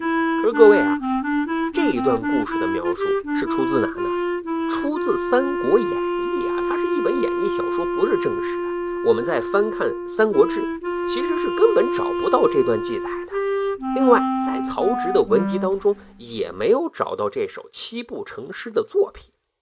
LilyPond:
\new Staff \with { instrumentName = "clarinet" } { \time 4/4 \tempo 4 = 122 e'4 d'4 c'8 d'8 e'8 d'8 | c'8 d'8 e'8. f'16 g'8 d'8 e'4 | f'4 e'4 f'2~ | f'1~ |
f'1~ | f'4 e'4 f'2~ | f'2. g'4 | c'2 b4 g4 | }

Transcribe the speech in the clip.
可是各位啊，这一段故事的描述是出自哪呢？出自《三国演义》啊，它是一本演义小说，不是正史啊。我们在翻看《三国志》，其实是根本找不到这段记载的。另外，在曹植的文集当中，也没有找到这首七步成诗的作品。